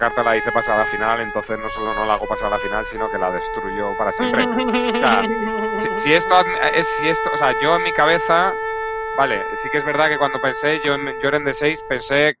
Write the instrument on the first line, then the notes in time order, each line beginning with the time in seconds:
oboe
0.00 G#4
1.48 C#5
2.20 B4
2.95 A4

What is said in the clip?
carta la hice pasar a la final, entonces no solo no la hago pasar a la final, sino que la destruyo para siempre. sea, Si, si esto admi- es, si esto, o sea, yo en mi cabeza, vale, sí que es verdad que cuando pensé, yo en Joren de 6 pensé